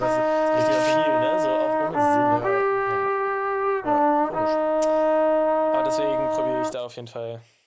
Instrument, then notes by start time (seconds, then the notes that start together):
trombone
0.00 D#4
1.93 D4
2.43 G4
3.84 D4
4.33 D#4